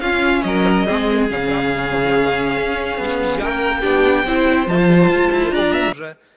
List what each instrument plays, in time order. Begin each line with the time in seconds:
0.00 cello C#4, viola C#4, violin F4 F5
0.42 cello F#3, violin A#4 D#5
0.86 cello G#3, viola C4, violin G#4
1.29 cello C#3, viola C#4, violin F5
2.57 cello C#4
2.97 cello B3
3.41 cello A#3, violin A#4 G5
3.81 cello B3, viola D4, violin G4
4.24 cello C4, viola E4, violin C5
4.66 cello F3, viola F4, violin A5
5.09 cello F4
5.31 cello E4
5.51 cello D4, violin D5 A#5
5.72 violin E5